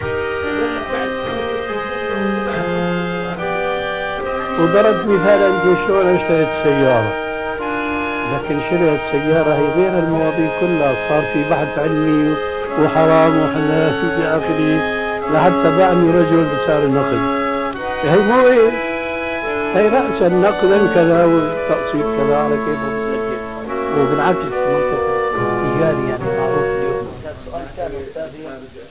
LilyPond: <<
  \new Staff \with { instrumentName = "oboe" } { \time 4/4 \tempo 4 = 71 dis''2. f''4 | g''4 dis''4 f''4 g''4~ | g''4 gis''4 g''2 | gis''2 dis''4 e''4 |
fis''4 gis''4 e''4 dis''4 | e''4 fis''4 gis''2 | fis''4 e''8 d''8 cis''2 | e''4 d''2 cis''4 | }
  \new Staff \with { instrumentName = "clarinet" } { \time 4/4 ais'4 c''2. | d''4 c''4 ais'2~ | ais'1 | c''2. cis''4~ |
cis''4 dis''4 cis''4 c''4 | cis''4 b'2 a'4 | d''8 cis''8 b'4 a'2 | fis'2 f'4 fis'4 | }
  \new Staff \with { instrumentName = "trombone" } { \time 4/4 g'2 gis'2 | g'2 f'4 dis'4~ | dis'4 f'4 dis'2~ | dis'2 gis'2 |
a'4 gis'2.~ | gis'4 fis'4 e'2 | d'4 e'2. | cis'4 b8 ais8 gis4 ais4 | }
  \new Staff \with { instrumentName = "double bass" } { \time 4/4 dis'8 d'8 c'8 ais8 gis8 g8 f4 | b4 c'4 d'4 dis'4~ | dis'4 d'4 dis'4 dis4 | gis2. cis'4~ |
cis'4 c'4 cis'4 gis4 | cis'4 dis'4 e'4 d'8 cis'8 | b8 a8 gis4 a2 | ais4 b4 b,4 fis4 | }
>>